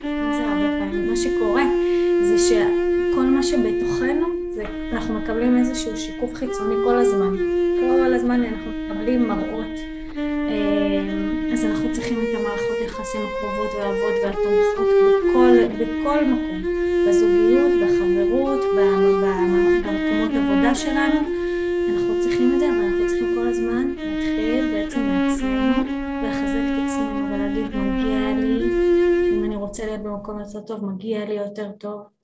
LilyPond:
\new Staff \with { instrumentName = "viola" } { \time 4/4 \tempo 4 = 65 d'4 f'2.~ | f'4 dis'2 g'4 | f'4 dis'2 d'4 | dis'4 ais'4 c''4 ais'8 gis'8 |
g'8 f'8 dis'4 f'2 | g'4 f'8 dis'8 cis'8 dis'8 f'4~ | f'2 dis'4 cis'8 c'8 | cis'2 c'4 f'4 | }